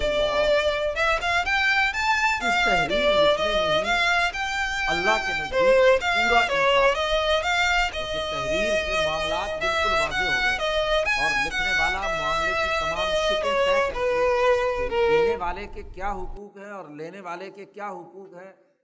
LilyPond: \new Staff \with { instrumentName = "violin" } { \time 4/4 \tempo 4 = 125 d''2 e''8 f''8 g''4 | a''4 f''4 d''4 dis''4 | f''4 g''2~ g''8 c''8~ | c''8 f''4 cis''4 dis''4 f''8~ |
f''8 dis''2.~ dis''8 | e''4 fis''4 dis''4 gis''4 | fis''4 e''2 dis''4 | cis''4 b'2 ais'4 | }